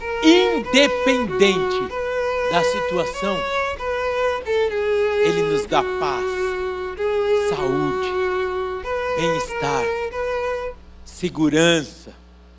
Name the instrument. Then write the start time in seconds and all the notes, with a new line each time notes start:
violin
0.00 A#4
0.64 B4
1.27 F#4
1.89 B4
3.13 C#5
3.78 B4
4.45 A4
4.70 G#4
5.70 F#4
6.96 G#4
7.57 F#4
8.83 B4
9.47 A#4
10.11 B4